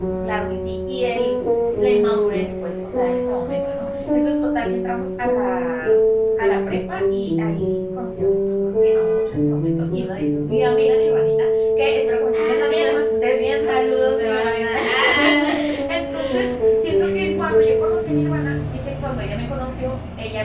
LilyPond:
\new Staff \with { instrumentName = "tuba" } { \time 4/4 \tempo 4 = 103 fis2 b8 ais8 gis4 | fis4 b4 cis'4 d'4 | fis4 b4 a4 g8 fis8 | g8 e8 fis4 g4 a4 |
d8 e8 fis8 d8 a2~ | a1~ | a2 d'4 cis'4 | b8 a8 g4 a4 d4 | }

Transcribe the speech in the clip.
Claro que sí, y el, la inmadurez, pues, o sea, en ese momento, ¿no? Entonces, total, entramos a la, a la prepa y ahí conocí a unas personas que amo mucho en este momento, y una de esas es mi amiga Nirvanita, que espero que me estés viendo también, que nos estés viendo. Saludos, a. Nirvana. Entonces, siento que cuando yo conocí a Nirvana, dice que cuando ella me conoció, ella